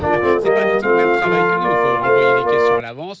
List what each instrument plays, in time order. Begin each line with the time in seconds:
0.00 tuba A#3, trombone D4, horn F4, trumpet D5
0.21 tuba A3, trombone C4
0.42 tuba G3, trombone A#3, horn G4, trumpet D#5
0.82 tuba A3, trombone C4, horn F4, trumpet F5
1.21 tuba F3, trombone F4, horn A4
1.62 tuba A#3, horn A#4, trumpet D5
2.02 tuba A3, horn C5, trumpet F5
2.42 tuba A#3, horn A#4, trumpet D5